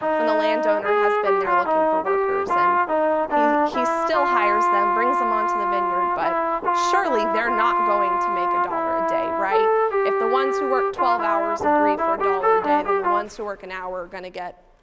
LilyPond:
\new Staff \with { instrumentName = "trombone" } { \time 4/4 \tempo 4 = 145 dis'2 gis'4 g'8 f'8 | dis'4 g'4 f'4 dis'4 | d'4 e'4 f'2~ | f'2. e'4 |
f'4 e'4 f'2~ | f'4 e'2 a'4 | g'2~ g'8 f'8 e'4 | d'4 e'8 g'8 a'8 d'8 g'8 f'8 | }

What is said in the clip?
when the landowner has been there looking for workers. And he, he still hires them, brings them onto the vineyard, but surely they're not going to make a dollar a day, right? If the ones who work 12 hours agree for a dollar a day, then the ones who work an hour are going to get